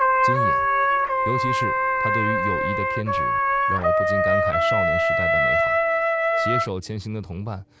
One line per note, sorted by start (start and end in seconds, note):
0.00 0.34 C5
0.34 1.06 C#5
1.07 3.06 C5
3.06 3.78 C#5
3.82 4.51 D#5
4.51 6.67 E5